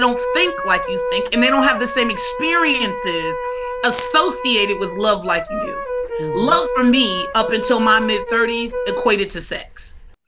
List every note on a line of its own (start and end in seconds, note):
0.00 0.43 B4
0.43 0.84 C#5
0.84 1.28 B4
1.32 1.75 D#5
1.75 2.14 C#5
2.14 5.18 B4
5.24 5.45 E5
5.46 5.64 D#5
5.64 5.85 C#5
5.85 6.07 B4
6.09 6.50 A#4
6.50 6.92 B4
6.92 7.35 C#5
7.39 8.25 B4
8.25 8.69 A#4
8.71 9.14 B4